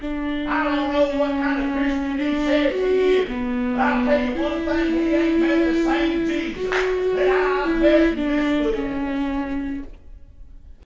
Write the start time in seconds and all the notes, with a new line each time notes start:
0.00 D4
1.09 C#4
2.18 D4
2.70 F#4
3.27 B3
4.35 E4
6.55 F#4
7.64 E4
8.16 D4
8.74 C#4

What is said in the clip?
I don't know what kind of Christian he says he is. But I'll tell you one thing, he ain't met the same Jesus that I've met in this book. Amen.